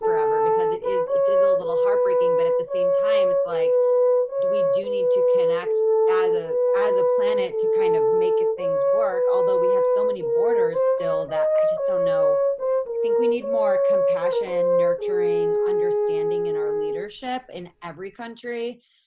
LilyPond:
\new Staff \with { instrumentName = "horn" } { \time 4/4 \tempo 4 = 112 a'4. b'8 cis''4 b'4~ | b'4 cis''4. b'4. | cis''4 b'4. a'4. | b'2 a'2 |
cis''4 b'2 ais'4 | c''8 cis''8 dis''4 cis''4. c''8 | ais'4 cis''4. c''16 ais'16 c''4 | gis'1 | }